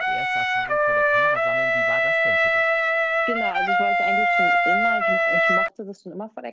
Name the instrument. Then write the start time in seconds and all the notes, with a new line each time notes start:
trumpet
0.00 F#5
0.68 D5
1.35 E5
3.34 F5
3.54 G5
3.67 F5
5.00 E5